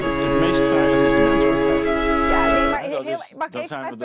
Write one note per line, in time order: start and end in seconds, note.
0.00 1.83 C#3
0.00 2.77 E4
0.00 2.77 G#4
0.00 1.84 C#5
1.83 2.75 C#4
1.83 2.76 E5